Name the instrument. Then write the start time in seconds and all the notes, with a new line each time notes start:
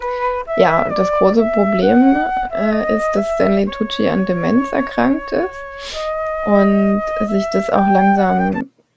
flute
0.00 B4
0.46 E5
0.89 D5
1.38 E5
1.81 F#5
2.50 E5
2.71 D#5
3.15 E5
3.66 C#5
5.92 D#5
7.27 E5
7.74 G5
8.17 F#5
8.39 G5
8.54 A5